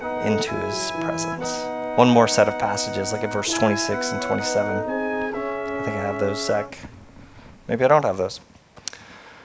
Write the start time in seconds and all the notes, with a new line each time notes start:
0.00 B3 D#4 B4 F#5
0.24 A3
0.46 G#3 E4 G#5
0.70 F#3
0.94 E3
1.35 B3 D#4 F#5
3.46 E4 G#5
3.91 B3 F#5
4.16 C#5
4.38 D#4 B4
4.65 A4
4.86 C4 G#4 G#5
5.32 C#4 E5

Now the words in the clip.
into his presence. One more set of passages, look at verse 26 and 27. I think I have those, Zach. Maybe I don't have those.